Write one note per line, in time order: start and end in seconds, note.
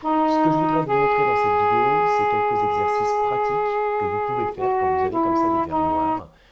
0.02 0.85 D#4
0.85 4.53 G#4
4.55 5.10 F#4
5.10 5.66 E4
5.67 6.20 D#4